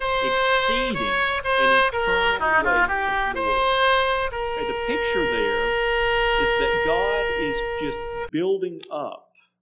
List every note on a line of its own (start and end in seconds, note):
0.00 0.94 C5
0.94 1.42 C#5
1.44 1.92 C5
1.92 2.39 A#4
2.39 2.63 D#4
2.64 2.87 F4
2.87 3.34 G4
3.34 4.30 C5
4.31 8.27 A#4